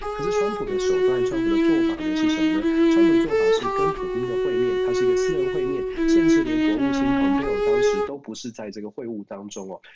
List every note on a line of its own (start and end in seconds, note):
0.01 0.67 G#4
0.67 1.32 F#4
1.32 1.98 E4
1.98 2.61 D#4
2.61 3.27 E4
3.28 3.61 A4
3.62 3.95 G4
3.96 5.94 F#4
5.96 6.46 E4
6.46 6.77 D#4
6.77 7.42 C#4
7.42 8.08 G#4